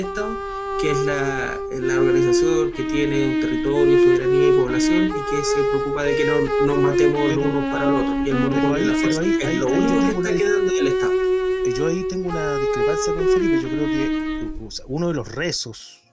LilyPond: \new Staff \with { instrumentName = "viola" } { \time 4/4 \tempo 4 = 132 g'1 | f'2 dis'2~ | dis'16 f'4 fis'4 dis'4 gis'8.~ | gis'4~ gis'16 ais'4 gis'8 fis'8 f'8 dis'16~ |
dis'16 cis'2 b8 cis'8 dis'8.~ | dis'16 e'8 dis'8 cis'4 fis'4.~ fis'16~ | fis'2. gis'4~ | gis'4 fis'8 e'8 dis'2 | }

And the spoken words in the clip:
Estado que es la, organización que tiene un territorio, soberanía y población y que se preocupa de que no nos matemos los unos para los otros. Y el monopolio de la fuerza es lo único que está quedando del Estado. Yo ahí tengo una discrepancia con Felipe. Yo creo que uno de los rezos,